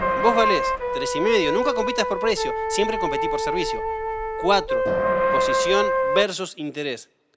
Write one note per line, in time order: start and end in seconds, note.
0.00 0.78 C5
0.79 2.34 B4
2.36 4.68 A4
4.68 6.23 C5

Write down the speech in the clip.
vos valés. Tres y medio, nunca compitas por precio, siempre competí por servicio. Cuatro, posición versus interés.